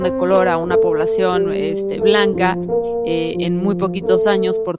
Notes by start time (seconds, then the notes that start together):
0.00 C4
0.32 B3
0.69 A3
1.31 G3
1.99 A3
2.34 F3
2.68 A#3
3.33 F3
4.02 A3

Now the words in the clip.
de color a una población este, blanca eh, en muy poquitos años por